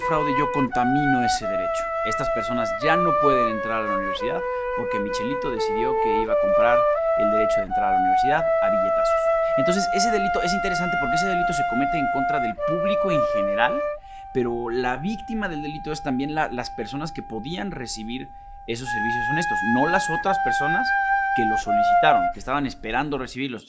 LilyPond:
\new Staff \with { instrumentName = "flute" } { \time 4/4 \tempo 4 = 86 b'4 fis''4 e''2 | d''4 cis''4 b'2 | a'4 d''4 e''4 fis''4 | e''2 f''2~ |
f''2 d''2 | g''1~ | g''2. gis''4~ | gis''4 g''2 f''4 | }